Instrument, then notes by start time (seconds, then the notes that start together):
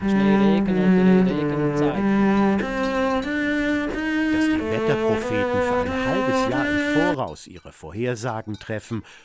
cello
0.01 G3
0.66 F#3
1.29 D3
1.94 G3
2.61 C4
3.23 D4
3.93 D#4
4.59 A3
5.22 B3
5.86 C4
6.52 D4